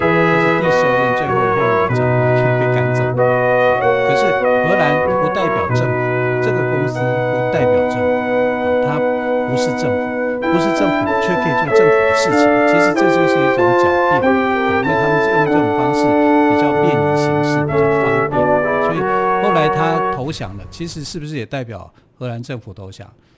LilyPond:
<<
  \new Staff \with { instrumentName = "trumpet" } { \time 4/4 \tempo 4 = 95 e''4 dis''4 cis''4 b'4~ | b'4 dis''4 fis''4 dis''4 | cis''4 b'2 fis''4~ | fis''1~ |
fis''8 g''4 a''4 e''4 f''8~ | f''8 g''4 a''4 g''4 a''8~ | a''8 fis''2.~ fis''8 | e''4 d''4 cis''2 | }
  \new Staff \with { instrumentName = "horn" } { \time 4/4 b'2 ais'4 fis'4~ | fis'4 b'4 cis''4 b'4~ | b'8 ais'8 fis'2 b'4~ | b'1~ |
b'4. a'8 b'8 cis''4 d''8~ | d''8 c''2~ c''8 ais'8 a'8~ | a'1~ | a'8 g'8 fis'8 gis'8 ais'2 | }
  \new Staff \with { instrumentName = "trombone" } { \time 4/4 gis'4 fis'4. e'8 dis'4~ | dis'4 fis'2.~ | fis'8 e'8 dis'2.~ | dis'1~ |
dis'8 e'2 a'4.~ | a'8 g'4 f'4 g'4 e'8~ | e'8 d'2.~ d'8 | cis'4 d'8 e'8 fis'2 | }
  \new Staff \with { instrumentName = "tuba" } { \time 4/4 e4 b4 fis4 b,4~ | b,4 b4 ais4 b4 | fis4 b,2. | b1~ |
b8 e'8 d'8 cis'8 b8 a4 d'8~ | d'8 e'4 f'4 c'4 cis'8~ | cis'8 d'2 d4. | a4 b4 fis2 | }
>>